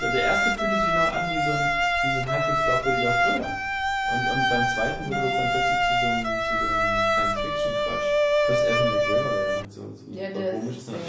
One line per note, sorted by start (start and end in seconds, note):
0.00 0.57 F5
0.57 1.12 E5
1.12 2.25 F5
2.26 2.82 E5
2.82 3.39 F5
3.42 5.10 G5
5.10 6.24 F5
6.24 7.35 E5
7.35 9.62 D5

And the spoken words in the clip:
Der erste fühlte sich noch an wie so ein, wie so ein halbwegs glaubwürdiger Thriller. Und, und beim zweiten wurde Genau. das dann plötzlich zu so einem, zu so einem Science-Fiction-Quatsch. Plus Evan McGregor, der dann halt so, so Ja, super der, komisch ist am der,